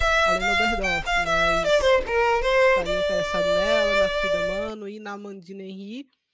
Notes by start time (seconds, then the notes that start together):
0.00 E5
0.39 F5
0.82 G5
1.05 F5
1.25 E5
1.64 D5
1.81 C5
2.06 A#4
2.42 C5
2.85 D5